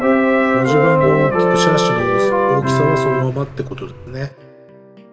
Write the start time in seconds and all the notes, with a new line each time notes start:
0.00 C4 G4 C5 E5
0.64 A3 C4 F5
0.99 G3 E5
1.30 F3 A4 D5
1.96 G3 G4 B4
2.30 F4
2.62 C3 E4 G4 C5